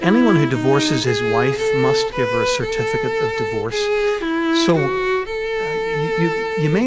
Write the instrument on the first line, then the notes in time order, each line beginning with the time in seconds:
violin
0.00 E4
0.53 D#4
1.05 G#4
1.57 A4
2.12 B4
2.61 A4
3.70 G#4
4.21 E4
4.75 F#4
5.25 A4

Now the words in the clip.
anyone who divorces his wife must give her a certificate of divorce. So uh, you, you, you may